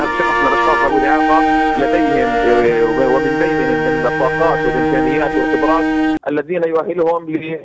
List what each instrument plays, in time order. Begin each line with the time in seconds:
0.00 cello A#3 F4, viola D5, flute A#5
0.87 cello D#4, viola A#4, flute G5
1.74 cello A#3, flute F5
2.22 cello D4
2.67 cello D#3 D#4, flute G5
5.32 cello D#4